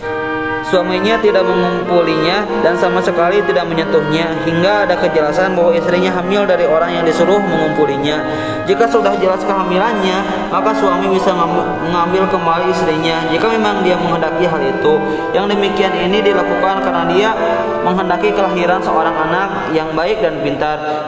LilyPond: <<
  \new Staff \with { instrumentName = "flute" } { \time 4/4 \tempo 4 = 97 ais'4. c''8 cis''4 dis''4 | cis''2. c''4 | ais'4 dis''2. | gis''4 dis''4 f''4 dis''4~ |
dis''4 e''4 fis''4 gis''4~ | gis''4 fis''2 g''4~ | g''4 fis''4 d''4 e''4 | d''4 e''8 d''8 c''4 b'4 | }
  \new Staff \with { instrumentName = "oboe" } { \time 4/4 g'4. a'8 ais'4 c''4 | ais'4 gis'4 ais'4 gis'4 | g'8 gis'8 ais'4 gis'2~ | gis'2~ gis'8 ais'8 c''4~ |
c''4 gis'4 b'2~ | b'1~ | b'4 c''4 g'4. fis'8 | gis'8 a'8 b'4. a'4 gis'8 | }
  \new Staff \with { instrumentName = "clarinet" } { \time 4/4 dis'2 f'4 fis'4 | f'2 dis'2~ | dis'4. cis'8 c'8 ais8 c'4~ | c'8 cis'8 dis'4 cis'4 dis'4~ |
dis'4 cis'4 dis'2 | e'4 dis'2 e'4~ | e'2 d'4 c'4 | f'4 e'2. | }
  \new Staff \with { instrumentName = "bassoon" } { \time 4/4 dis4 dis'4 ais4 a4 | ais4 f4 g4 gis4 | dis8 f8 g4 gis4. g8 | f4 c4 cis4 gis4~ |
gis4 cis'4 b8 a8 gis8 fis8 | e4 b,4 b4 e8 fis8 | g8 e8 a4 b4 c'4 | b8 a8 gis4 a4 e4 | }
>>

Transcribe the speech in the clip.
Suaminya tidak mengumpulinya dan sama sekali tidak menyentuhnya hingga ada kejelasan bahwa istrinya hamil dari orang yang disuruh mengumpulinya. Jika sudah jelas kehamilannya, maka suami bisa mengambil kembali istrinya jika memang dia menghendaki hal itu. Yang demikian ini dilakukan karena dia menghendaki kelahiran seorang anak yang baik dan pintar.